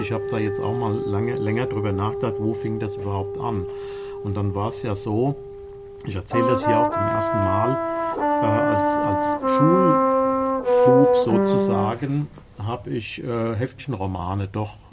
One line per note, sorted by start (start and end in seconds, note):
0.00 6.25 G4
6.32 6.61 C4
6.61 6.91 D4
6.91 8.16 E4
8.19 9.40 D4
9.40 10.63 C4
10.63 11.26 B3
11.30 11.92 G3